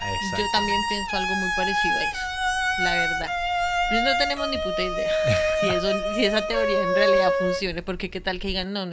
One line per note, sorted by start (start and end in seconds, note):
0.00 1.08 A#5
1.08 2.13 G#5
2.13 3.22 F#5
3.27 4.36 F5
4.36 6.53 D#5
6.53 7.62 C#5